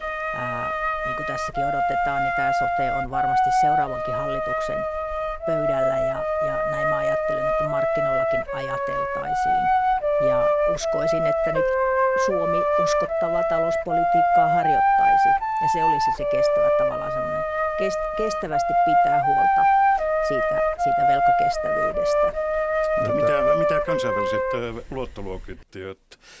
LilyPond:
\new Staff \with { instrumentName = "flute" } { \time 4/4 \tempo 4 = 78 dis''2 f''2 | fis''4 dis''2 e''4 | dis''2 e''4 cis''4 | fis''4 d''4 e''4 c''4 |
d''4 e''4 f''4 g''4 | a''4 d''4 dis''2 | f''4 g''4 dis''4 f''4 | dis''8 d''8 dis''4 d''4 c''4 | }